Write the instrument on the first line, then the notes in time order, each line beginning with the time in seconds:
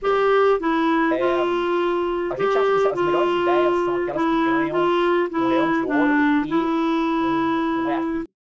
clarinet
0.02 G4
0.59 E4
1.18 F4
2.36 G4
2.93 F4
4.14 E4
4.70 F4
5.30 E4
5.86 D4
6.48 E4